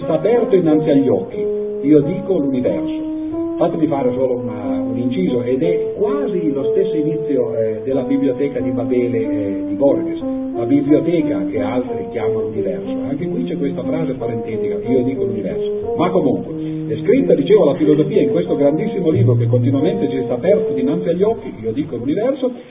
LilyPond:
\new Staff \with { instrumentName = "tuba" } { \time 4/4 \tempo 4 = 91 cis'8 c'8 ais4 gis4 cis'4 | dis'4 e'4 b4 c'4 | b8 a8 gis4 a2 | b4 c'4 d'4 e'8 c'8 |
f'8 e'8 d'8 c'8 ais8 a8 g8 c'8 | f4 c'8 ais8 gis8 ais8 g8 gis8 | ais4 dis4 f4 g8 a8 | ais4 ais,4 ais4 a4 | }